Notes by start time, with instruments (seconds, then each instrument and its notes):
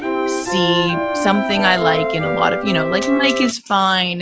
0.00 trombone C4, tuba E4, horn G4, trumpet G5
0.45 tuba F4, trombone F4, horn C5, trumpet A5
0.88 tuba E4, horn D5, trumpet G5
1.12 tuba D4
1.31 tuba C4, trombone E4, horn E5
1.53 tuba B3, trombone D4
1.76 tuba A3, trombone C4, trumpet F5
2.18 tuba B3, trombone G4, horn D5
2.62 tuba C4, horn C5, trumpet E5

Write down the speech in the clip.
see something I like in a lot of, you know, like Mike is fine.